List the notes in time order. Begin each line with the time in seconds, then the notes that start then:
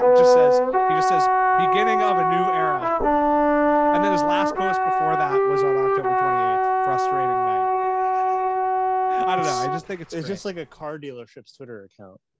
0.00 B3
0.72 F#4
2.81 E4
3.03 D4
4.55 F#4
5.30 G4
6.03 F#4